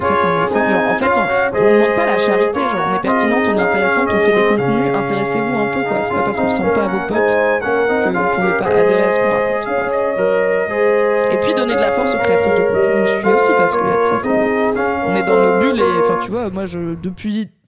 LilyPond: <<
  \new Staff \with { instrumentName = "trumpet" } { \time 4/4 \tempo 4 = 118 cis''4 gis''4 f''4 dis''4~ | dis''4 cis''4 dis''4 f''4 | dis''4 f''2.~ | f''4. fis''8 gis''4 fis''4 |
f''4 dis''2 f''8 dis''8~ | dis''2. f''4~ | f''4 dis''4 f''4 cis''4 | dis''4 f''2 cis''4 | }
  \new Staff \with { instrumentName = "horn" } { \time 4/4 gis'2 cis''4 c''4~ | c''4 ais'4 gis'2~ | gis'1~ | gis'4 ais'4 c''4 ais'4 |
gis'8 ais'8 c''2 cis''4~ | cis''4 c''2 cis''4~ | cis''2 c''4 ais'4 | gis'4. ais'8 c''4 ais'4 | }
  \new Staff \with { instrumentName = "trombone" } { \time 4/4 f'4 dis'4 f'8 fis'8 gis'4~ | gis'4 f'8 fis'8 f'8 dis'4 cis'8~ | cis'8 c'8 cis'2~ cis'8 dis'8 | f'8 dis'8 cis'4 dis'4 cis'8 dis'8 |
f'8 g'8 gis'2. | ais'4 gis'2. | ais'2 f'2 | dis'4 cis'4 c'4 f'4 | }
  \new Staff \with { instrumentName = "tuba" } { \time 4/4 cis'4 c'4 cis'4 gis4~ | gis4 ais4 c'4 cis'4 | gis4 cis2. | cis'8 c'8 ais4 gis4 ais8 c'8 |
cis'4 gis2 cis'4 | fis4 gis2 cis'8 c'8 | ais8 gis8 g4 a4 ais4 | c'4 cis'4 a4 ais4 | }
>>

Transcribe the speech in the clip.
Faites un effort. Genre en fait on on demande pas la charité. Genre on est pertinente on est intéressante on fait des contenus. Intéressez-vous un peu quoi. C'est pas parce qu'on ressemble pas à vos potes que vous pouvez pas adhérer à ce qu'on raconte. Bref. Et puis donner de la force aux créatrices de contenu que vous suivez aussi parce qu'il y a de ça c'est on est dans nos bulles et enfin tu vois moi je depuis